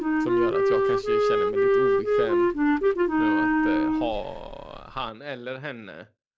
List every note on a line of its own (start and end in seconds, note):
0.00 0.25 D#4
0.25 0.51 F4
0.51 1.01 G4
1.03 1.52 G#4
1.52 2.02 G4
2.02 2.27 G#4
2.27 2.52 F4
2.53 2.79 D4
2.80 2.93 G4
2.95 3.07 F4
3.07 4.09 D#4